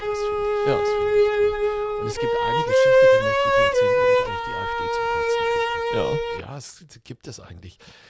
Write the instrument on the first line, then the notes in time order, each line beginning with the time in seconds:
violin
0.00 G#4
2.15 A#4
2.67 C5
3.20 C#5
3.73 B4
4.25 A#4